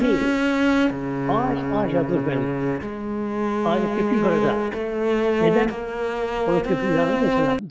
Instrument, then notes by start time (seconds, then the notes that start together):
cello
0.00 C#4
0.90 C#3
2.81 G#3
4.73 A3
5.69 A#3
6.64 C4